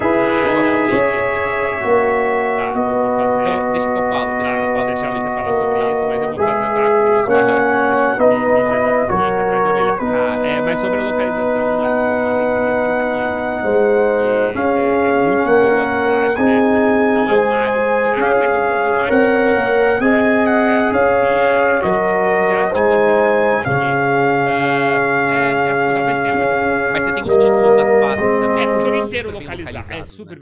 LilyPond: <<
  \new Staff \with { instrumentName = "trumpet" } { \time 4/4 \tempo 4 = 66 e''2. dis''4~ | dis''2. e''4 | fis''4 dis''4 cis''4 b'4~ | b'4 fis''2. |
f''4 fis''4 gis''2 | f''4 fis''4 gis''8 fis''8 f''4 | dis''4 gis''4 f''2~ | f''2 dis''2 | }
  \new Staff \with { instrumentName = "horn" } { \time 4/4 b'4 cis''2 b'4~ | b'1 | cis''4 b'4 ais'4 b'4~ | b'2. c''4 |
gis'4 ais'4 gis'4 c''4 | cis''2 dis''4 cis''4 | ais'4 c''4 gis'2~ | gis'2 ais'4 gis'4 | }
  \new Staff \with { instrumentName = "trombone" } { \time 4/4 gis'2 fis'2~ | fis'2. gis'4 | cis'4 dis'8 e'8 fis'4 dis'4~ | dis'1 |
cis'2 dis'4 gis'4~ | gis'4 ais'4 gis'2 | fis'4 dis'4 cis'2~ | cis'2 ais4 c'4 | }
  \new Staff \with { instrumentName = "tuba" } { \time 4/4 e'8 dis'8 cis'4 ais4 b4~ | b2 ais4 gis4 | ais4 b4 fis4 b4~ | b2. gis4 |
cis'4 ais4 c'4 gis4 | cis'4 c'8 ais8 c'4 cis'4 | fis4 gis4 cis2~ | cis4 cis'4 g4 gis4 | }
>>